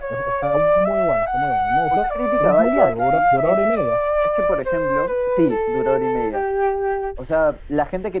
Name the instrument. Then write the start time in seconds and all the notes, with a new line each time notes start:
flute
0.00 C#5
0.42 D5
0.84 E5
1.26 F#5
2.10 D5
2.52 E5
2.98 F5
3.37 E5
3.76 D5
4.65 C5
5.07 B4
5.49 A4
6.32 G4